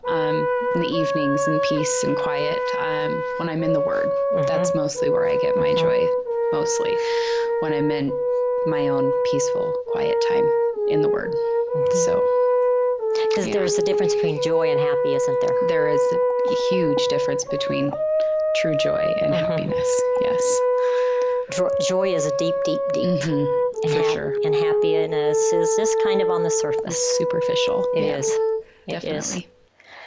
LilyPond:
\new Staff \with { instrumentName = "horn" } { \time 4/4 \tempo 4 = 67 b'4 cis''4 b'2 | cis''4. b'4. ais'4~ | ais'4 b'2 ais'4 | gis'8 ais'8 b'4. a'8 gis'4 |
b'2.~ b'8 cis''8 | dis''2 b'2 | cis''2 b'8 a'8 gis'4 | a'2 b'4. a'8 | }